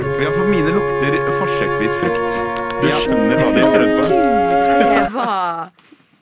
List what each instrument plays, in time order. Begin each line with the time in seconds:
0.00 tuba C#3, cello F4, horn G#4, flute C#5
2.01 tuba A#3, horn A#4
3.04 tuba C4, cello D#4, flute D#5
3.52 horn G#4
4.05 tuba C#4, cello C#4, flute F5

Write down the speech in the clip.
Ja, for mine lukter forsøksvis frukt. Du Ja. skjønner hva de har prøvd på. gud, det var